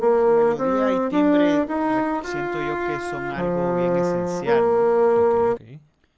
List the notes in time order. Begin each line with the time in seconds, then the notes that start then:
0.00 A#3
0.57 C4
1.11 D4
1.68 D#4
2.23 F4
3.36 F3
4.44 A#3